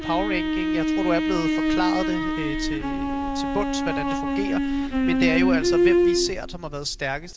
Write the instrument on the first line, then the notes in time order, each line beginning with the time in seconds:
viola
0.00 D#4
2.80 C#4
4.90 C4
5.61 F4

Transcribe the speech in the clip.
power ranking. Jeg tror, du er blevet forklaret det øh, til, til bunds, hvordan det fungerer. Men det er jo altså, hvem vi ser, som har været stærkest